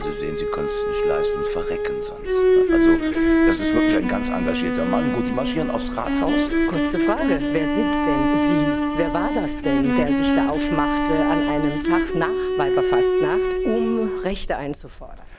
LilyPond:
\new Staff \with { instrumentName = "viola" } { \time 4/4 \tempo 4 = 134 gis'1~ | gis'4 fis'4 e'8. dis'16 e'4 | dis'4 b2.~ | b4. cis'8 d'8 e'8 d'8 e'8 |
cis'8 d'2.~ d'8~ | d'4. cis'8 b8 cis'4 d'8~ | d'2~ d'8 e'8 fis'4~ | fis'1 | }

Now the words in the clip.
sie sehen, sie können es nicht leisten verrecken sonst. Also das ist wirklich ein ganz engagierter Mann. Gut, die marschieren aufs Rathaus. Kurze Frage, wer sind denn Sie? Wer war das denn, der sich da aufmachte an einem Tag nach Weiberfastnacht, um Rechte einzufordern?